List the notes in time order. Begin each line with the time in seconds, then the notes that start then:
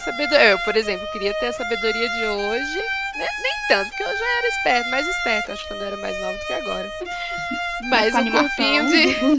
0.00 F5
0.82 D#5
1.58 F5
2.37 G5
3.13 G#5
3.91 G5
4.68 F5
5.48 D#5
7.05 F5
7.82 G5
8.60 F5
8.99 D#5